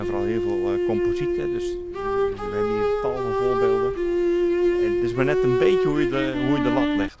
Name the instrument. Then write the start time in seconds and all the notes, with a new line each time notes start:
viola
0.01 F4
1.94 G4
2.37 G#4
3.15 G4
3.95 F4
5.14 F#4
5.95 F4
6.12 D#4
6.32 D4